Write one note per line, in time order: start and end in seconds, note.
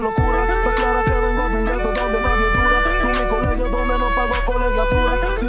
0.00 1.77 A4
1.77 3.56 D5
3.63 4.49 C#5
4.49 5.39 B4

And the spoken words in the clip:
locura, está clara que vengo de un gueto donde nadie dura. Tú mi colegio donde no pago colegiatura. Si